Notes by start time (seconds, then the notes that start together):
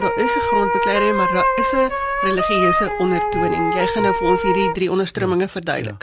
0.00 A#4
0.93 C5
1.89 C#5
2.37 D#5
2.85 G#4
3.78 A#4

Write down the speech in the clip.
Daar is 'n grondbekleierery, maar daar is 'n religieuse ondertoning. Jy gaan nou vir ons hierdie drie onderstrominge ja, verduidelik.